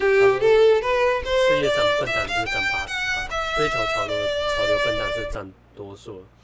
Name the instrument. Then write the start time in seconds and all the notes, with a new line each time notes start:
violin
0.00 G4
0.40 A4
0.81 B4
1.25 C5
1.63 D5
2.06 E5
2.27 F5
2.45 G5
2.87 F#5
3.30 E5
4.08 D5